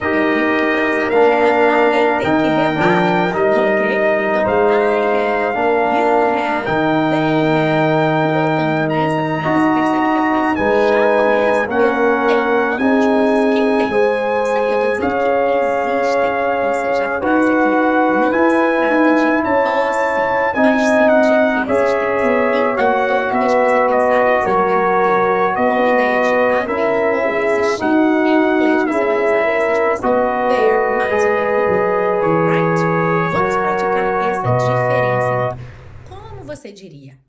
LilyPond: <<
  \new Staff \with { instrumentName = "trumpet" } { \time 4/4 \tempo 4 = 54 dis''4 f''4 g''4 dis''4 | f''2 g''2 | ais''4. gis''4 fis''4 gis''8~ | gis''4. f''2 fis''8~ |
fis''8 gis''4 a''4 gis''8 fis''8 e''8~ | e''8 fis''8 e''8 dis''8 cis''4 dis''4 | e''4 fis''4 e''4 dis''4~ | dis''4 cis''2 dis''4 | }
  \new Staff \with { instrumentName = "horn" } { \time 4/4 ais'1 | c''4 ais'2.~ | ais'8 dis''4 b'4 ais'4 gis'8~ | gis'8 c''4 cis''2 b'8~ |
b'4. cis''4 dis''4 cis''8~ | cis''4 b'4 ais'4 b'4 | ais'8 gis'8 fis'4 gis'8 ais'8 b'4~ | b'2 ais'4 b'4 | }
  \new Staff \with { instrumentName = "trombone" } { \time 4/4 g'4 d'4 dis'8 d'8 dis'4~ | dis'4 d'4 dis'2~ | dis'8 fis'4 dis'4 cis'4 dis'8~ | dis'8 gis'2. fis'8~ |
fis'8 e'2 dis'4 gis'8~ | gis'8 fis'2.~ fis'8 | e'4 dis'4 e'4 fis'4 | gis'2 fis'2 | }
  \new Staff \with { instrumentName = "tuba" } { \time 4/4 dis'4 ais4 dis8 f8 g4 | gis4 ais4 dis2~ | dis8 dis'4 gis4 ais4 c'8~ | c'8 gis4 cis'2 dis'8~ |
dis'8 e'8 dis'8 cis'4 c'4 cis'8 | b8 ais8 b4 fis4 b4 | cis'4 dis'4 cis'4 b8 a8 | gis8 fis8 e4 fis4 b,4 | }
>>